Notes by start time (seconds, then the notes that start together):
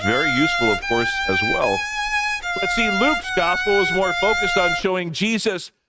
0.00 F5
0.81 G5
1.61 G#5
2.42 F5
3.23 F#5
4.01 F5